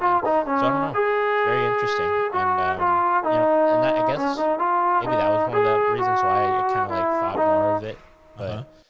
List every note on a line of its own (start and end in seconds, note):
0.00 0.23 F4
0.24 0.45 D#4
0.45 0.91 C#4
0.93 2.31 G#4
2.32 2.78 F#4
2.78 3.23 F4
3.23 4.15 D#4
4.16 4.36 C#4
4.36 4.58 D#4
4.58 5.04 F4
5.05 5.51 D#4
5.52 5.98 G#4
5.98 6.89 F#4
6.89 7.34 E4
7.37 7.82 D#4